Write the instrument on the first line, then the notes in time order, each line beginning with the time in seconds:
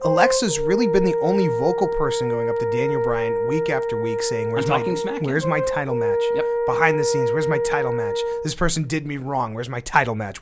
horn
0.00 C5
0.47 A#4
5.40 C5
5.87 A#4